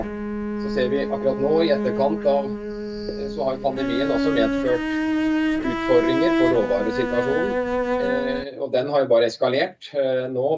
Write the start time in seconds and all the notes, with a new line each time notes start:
0.02 G#3
3.77 C#4
4.66 D#4
5.63 E4
6.54 B3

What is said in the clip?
Da. Så ser vi akkurat nå i etterkant av så har pandemien også medført utfordringer på råvaresituasjonen. Eh, og den har jo bare eskalert eh, nå.